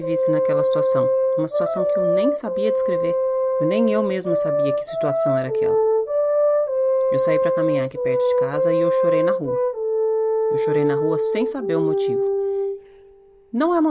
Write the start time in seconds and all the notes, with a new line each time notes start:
0.00 C5
1.51 D5
1.65 E5
1.77 D5
2.44 C5
4.24 D5
4.87 E5
5.47 A4
6.06 D5
6.67 C5
7.93 B4
8.49 C5
9.43 B4
9.73 A4
11.58 G4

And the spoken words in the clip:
visse naquela situação uma situação que eu nem sabia descrever. Eu nem eu mesma sabia que situação era aquela. Eu saí para caminhar aqui perto de casa e eu chorei na rua. Eu chorei na rua sem saber o motivo. Não é uma